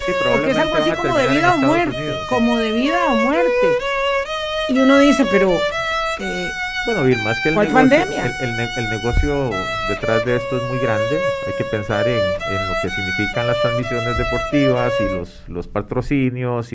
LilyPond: \new Staff \with { instrumentName = "violin" } { \time 4/4 \tempo 4 = 126 cis''4 dis''4 e''2 | dis''2 cis''4 b'4 | cis''4 dis''4 e''4 cis''8 d''8 | e''4 fis''2 g''4 |
fis''1 | e''4 d''8 cis''2~ cis''8~ | cis''4 d''4 e''4 fis''4 | d''4 e''4. d''8 cis''4 | }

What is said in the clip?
porque es algo así como de vida o muerte. Como de vida o muerte. Y uno dice, pero... Eh, bueno, Bill, más que el negocio, El, negocio detrás de esto es muy grande. Hay que pensar en, lo que significan las transmisiones deportivas y los, los patrocinios